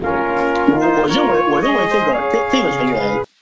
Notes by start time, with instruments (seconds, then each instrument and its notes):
0.01 tuba A#3, saxophone C#4, flute F4, trumpet A#4
0.79 saxophone D#4, trumpet C5
1.08 saxophone F4, flute A#4, trumpet C#5
1.34 flute C#5
1.62 tuba G#3, saxophone G#4, trumpet D#5
1.89 flute C5
2.12 tuba C#4, flute C#5, trumpet F5
2.69 tuba C#3
2.98 flute B4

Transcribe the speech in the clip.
我我认为我认为这个这这个成员